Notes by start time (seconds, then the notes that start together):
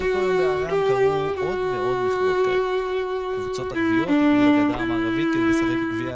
0.00 F#4
0.69 G4
1.36 F#4
3.73 E4
4.07 D4
4.78 E4